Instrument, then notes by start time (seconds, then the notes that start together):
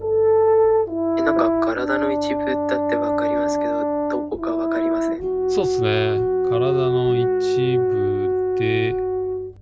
horn
0.00 A4
0.87 E4
1.75 D4
4.36 E4
5.19 F#4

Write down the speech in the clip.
なんか体の一部だってわかりますけどどこかわかりません？そうっすね。体の一部で、